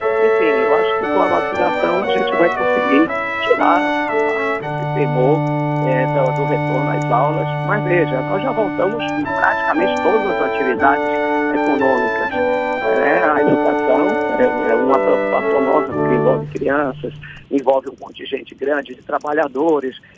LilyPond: <<
  \new Staff \with { instrumentName = "trumpet" } { \time 4/4 \tempo 4 = 117 e''2 fis''4 g''4 | fis''8 e''8 d''4 e''4 fis''4 | e''4 fis''2.~ | fis''1~ |
fis''4. g''8 a''4 g''4~ | g''4 fis''4. g''8 a''4 | g''2 fis''2~ | fis''4 e''2 d''4 | }
  \new Staff \with { instrumentName = "horn" } { \time 4/4 cis''2 d''2 | cis''4 b'4 a'2~ | a'1~ | a'1~ |
a'2. d''4 | a'1 | b'4 cis''4 a'2 | b'2 a'8 g'8 fis'4 | }
  \new Staff \with { instrumentName = "trombone" } { \time 4/4 a'2. d'8 e'8 | fis'2 e'4 d'4~ | d'8 cis'8 d'2.~ | d'1~ |
d'2 e'4 d'4 | e'4 d'2 e'4 | d'4 e'4 d'2~ | d'2 cis'4 a4 | }
  \new Staff \with { instrumentName = "tuba" } { \time 4/4 a2 d'8 cis'8 b4 | ais4 b4 cis'4 d'4 | a4 d2.~ | d1~ |
d8. d'4~ d'16 cis'4 b4 | cis'4 d'2 cis'4 | b4 a4 d'4. cis'8 | b8 a8 g4 a4 d4 | }
>>